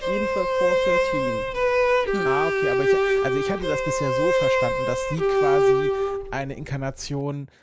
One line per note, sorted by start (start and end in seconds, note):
0.00 1.54 C5
1.54 2.05 B4
2.06 3.61 G4
3.62 5.17 C5
5.17 6.21 G4